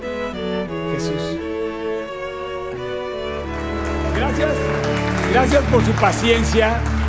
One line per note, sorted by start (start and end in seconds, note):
0.00 0.32 G#3
0.00 0.70 B3
0.00 0.34 B4
0.00 0.33 E5
0.32 0.65 F#3
0.32 0.68 A4
0.32 0.68 D5
0.65 1.34 E3
0.65 2.08 E4
0.65 1.36 G#4
0.65 1.02 C#5
1.03 1.38 D5
1.36 2.07 A3
1.36 2.05 A4
1.36 2.77 C#5
2.05 2.76 A#3
2.05 3.42 F#4
2.05 2.74 C#5
2.77 3.11 B3
2.77 4.14 B4
2.77 3.46 D5
3.11 3.44 A3
3.42 4.12 G#3
3.42 4.80 E4
3.42 4.13 E5
4.12 4.47 A3
4.12 5.50 A4
4.12 4.82 C#5
4.48 4.83 G#3
4.82 5.50 F#3
4.82 5.18 D4
4.82 5.16 D5
5.16 5.50 C#4
5.16 5.50 F#5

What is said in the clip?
Jesús. Gracias. Gracias por su paciencia.